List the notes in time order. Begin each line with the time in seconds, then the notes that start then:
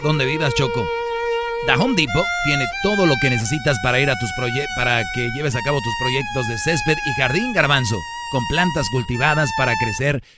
0.00 A#4
2.07 F5
2.72 G5
3.44 F#5
5.52 A#5
6.19 G#5
7.60 A#5
9.13 A5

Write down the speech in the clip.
dónde vivas, Choco. The Depot tiene todo lo que necesitas para ir a tus para que lleves a cabo tus proyectos de césped y jardín garbanzo, con plantas cultivadas para crecer